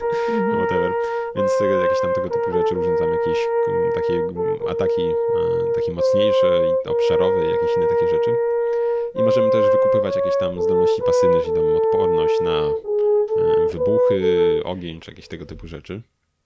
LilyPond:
\new Staff \with { instrumentName = "horn" } { \time 4/4 \tempo 4 = 131 ais'2. c''4~ | c''4 ais'8 a'8 ais'2~ | ais'4. a'8 ais'2~ | ais'4 c''2 ais'4~ |
ais'1 | c''2 cis''4 a'4 | b'4 a'2. | gis'4 a'4 b'4 a'4 | }